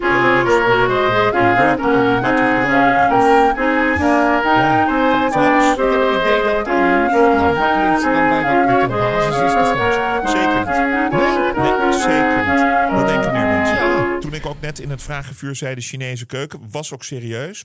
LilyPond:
<<
  \new Staff \with { instrumentName = "flute" } { \time 4/4 \tempo 4 = 135 cis''2 dis''4 f''4 | fis''2 f''4 g''4 | gis''2 g''4 gis''4 | g''4 dis''2 f''4~ |
f''4 g''4 gis''4 f''4 | dis''4 f''4 fis''2 | f''8 fis''8 gis''4 fis''2 | f''4 dis''2 cis''4 | }
  \new Staff \with { instrumentName = "oboe" } { \time 4/4 gis'4 ais'4 c''4 gis'4 | ais'4 gis'2 ais'4 | gis'4 ais'2 c''4 | d''4 c''2 gis'4 |
ais'2 gis'4. cis''8 | c''4 cis''2 c''4 | gis'4 cis''8 b'8 ais'4 gis'4~ | gis'4 ais'4 gis'2 | }
  \new Staff \with { instrumentName = "clarinet" } { \time 4/4 f'4. fis'4 gis'8 f'8 dis'8 | cis'4 dis'4 cis'2 | dis'4 ais4 dis'2 | d'4 g'4 gis'4 f'4 |
cis'4 dis'2 f'8 fis'8 | gis'2 ais'4 dis'4 | cis'8 dis'8 f'4 fis'8 f'8 dis'4 | cis'4. c'16 ais16 c'4 f'4 | }
  \new Staff \with { instrumentName = "bassoon" } { \time 4/4 cis'8 c'8 ais4 gis4 cis'8 c'8 | ais4 c'4 cis'4 ais4 | c'4 d'4 dis'4 c'4 | b4 c'4 gis4 cis'4 |
ais4 dis'4 c'4 cis'4 | gis4 cis'8 c'8 ais4 gis4 | cis'4 cis4 dis'8 cis'8 c'4 | cis'4 fis4 gis4 cis4 | }
>>